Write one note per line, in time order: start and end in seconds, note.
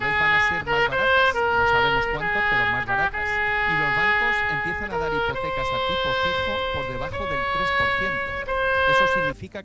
0.00 0.63 G#4
0.66 0.88 A#4
0.91 1.34 C5
1.34 2.19 A#4
2.19 2.86 G#4
2.87 3.09 G4
3.12 4.90 G#4
4.91 5.33 A#4
5.33 7.11 C5
7.12 8.45 C#5
8.46 9.33 C5